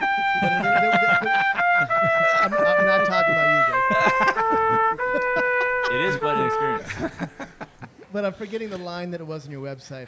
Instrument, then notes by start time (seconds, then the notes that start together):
trumpet
0.00 G5
0.62 F5
1.24 G5
1.57 F5
1.88 E5
2.51 D5
3.11 E5
3.72 C5
4.35 A4
4.98 B4
6.21 A4